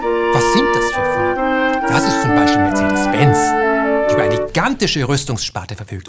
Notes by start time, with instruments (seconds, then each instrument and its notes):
0.00 bassoon A#3, clarinet F4, oboe D5, flute A#5
0.91 clarinet D#3, bassoon B3, flute G5
1.14 clarinet F4
1.34 bassoon C4, clarinet D#4, oboe C5
1.79 bassoon C#4, clarinet E4, oboe A#4
2.01 oboe A4
2.26 bassoon D4, clarinet D4, flute F#5
2.69 bassoon G3, oboe B4, flute E5
2.92 flute F#5
3.03 flute G5
3.14 bassoon A3, oboe A4, flute F#5
3.60 clarinet C#4, flute E5
3.83 flute D5
4.03 bassoon D3, clarinet F#4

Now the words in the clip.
Was sind das für Firmen? Das ist zum Beispiel Mercedes-Benz, über eine gigantische Rüstungssparte verfügt.